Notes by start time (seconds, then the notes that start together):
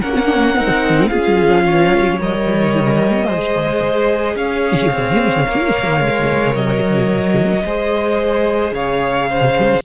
0.00 A#3 C#4 A#4 F#5
0.56 C4 D#4
1.08 C#4 F4 G#4 F5
1.65 C#5
2.18 G3 A#4 D#5
3.25 G#3 G#4 C5
4.35 C#4 C#5 F5
4.91 C4
5.45 A#3 A#4
6.00 G#3
6.54 F#3 D#5
7.65 G#3 G#4 C5
8.71 C#3 C#5 F5
9.29 C5